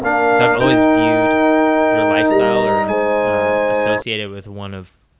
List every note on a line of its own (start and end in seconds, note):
0.00 0.59 A#3
0.00 0.59 D4
0.00 2.86 A#4
0.00 0.59 F5
0.59 4.02 D#4
0.59 2.30 D#4
0.59 2.29 G5
2.29 2.87 G3
2.29 2.87 A#5
2.87 4.01 G#3
2.87 4.02 C5
2.87 4.02 G#5